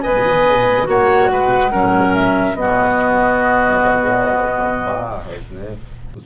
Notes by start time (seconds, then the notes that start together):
0.00 B3 B4 D#5 G#5
0.83 A#3 F#4 C#5 F#5
1.31 G#3 B4
1.71 F#3 C#4 A#4
2.14 E5
2.54 B3 D#5
2.61 F#4